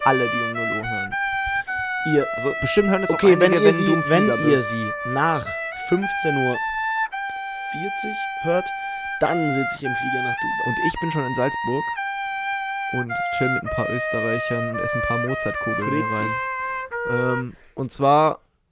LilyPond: \new Staff \with { instrumentName = "trumpet" } { \time 4/4 \tempo 4 = 110 d''4 e''8 fis''8 g''4 fis''4 | e''2 d''2~ | d''2 e''8 fis''8 g''4 | a''4 g''2.~ |
g''4 f''4 g''4 a''4 | ais''2 g''2 | f''4 dis''2 d''4 | dis''8 d''8 c''2 ais'4 | }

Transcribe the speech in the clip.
alle die um 0 Uhr hören. ihr, Also bestimmt hören das auch okay, einige, wenn ihr, wenn sie, wenn ihr bist. sie nach 15.40 Uhr hört, dann sitze ich im Flieger nach Dubai. Und ich bin schon in Salzburg und chill mit ein paar Österreichern und esse ein paar Mozartkugeln hier rein. Ähm, und zwar